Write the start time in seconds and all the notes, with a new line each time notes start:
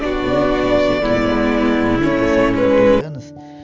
0.00 B3 D4 F#4 D5
1.01 G#3 B3 E4
2.01 A3 C#4 C#5
2.53 G#3 B4